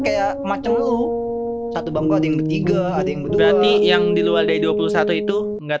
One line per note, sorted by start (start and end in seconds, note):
0.00 0.64 C#4
0.64 1.96 A#3
1.97 2.63 D#3
2.64 2.94 F3
2.94 3.27 F#3
3.28 5.59 G#3